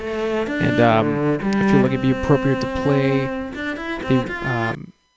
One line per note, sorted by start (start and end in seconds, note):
0.00 0.47 A3
0.47 0.92 D4
0.92 1.39 D3
1.42 1.86 G3
1.86 3.52 C4
3.55 3.76 D4
3.76 4.00 E4
4.03 4.27 C4
4.27 4.75 F4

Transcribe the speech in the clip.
and um, I feel like it'd be appropriate to play the um,